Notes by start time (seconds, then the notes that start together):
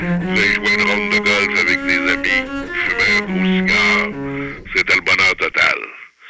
0.00 F3
0.23 F#3
0.40 G#3
1.63 C#4
2.27 C4
2.46 C#4
2.67 F4
2.88 A#3
3.06 G#3
3.27 F#3
3.70 G#3
4.11 C#3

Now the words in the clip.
Là, il jouait une ronde de golf avec des amis, fumait un gros cigare. C'était le bonheur total.